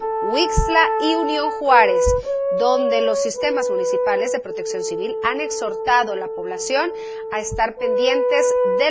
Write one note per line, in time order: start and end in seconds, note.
0.00 1.66 A4
1.67 2.22 B4
2.23 3.34 C#5
3.34 4.45 B4
4.45 7.77 A4
7.77 8.88 B4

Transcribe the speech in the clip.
Huixla y Unión Juárez donde los sistemas municipales de protección civil han exhortado a la población a estar pendientes de